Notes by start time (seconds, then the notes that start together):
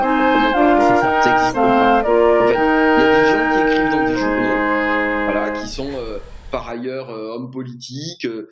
0.00 C4 D#4 C5 G#5
0.53 D4 F4 F5
0.77 A#4
1.00 D#4 G5
1.52 A3 C4 C5 F5
2.02 A#3 F4 A#4 D5
2.53 D#3 D#4 G5
4.14 G#3 G#4 C5